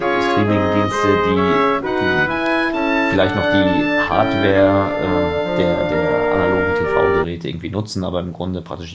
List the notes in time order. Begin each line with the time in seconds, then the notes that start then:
0.00 C#4 F4 G#4 C#5
0.45 C4 D#4 D#5
0.88 G#3 G#4 C5
1.35 C#4 C#5 E5
1.79 D#4 F#4 B4 F#5
2.26 E4 G#5
2.72 C#4 A4 A5
3.17 D4 F#5
3.65 A5
4.08 C#4 E4 G5
4.52 D4 F5
5.02 D3
5.44 F3
5.90 A#3 A#4
6.83 G4 D5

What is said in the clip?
Streaming-Dienste, die, die vielleicht noch die Hardware äh, der, der analogen TV-Geräte irgendwie nutzen, aber im Grunde praktisch